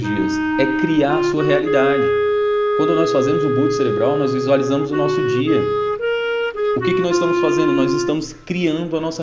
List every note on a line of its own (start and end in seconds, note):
0.00 1.07 D#4
1.07 1.34 F4
1.36 1.63 F#4
1.63 4.90 G#4
4.90 5.43 F#4
5.43 5.98 G#4
5.98 6.53 A#4
6.54 6.79 G#4
6.79 7.06 F#4
7.07 8.16 F4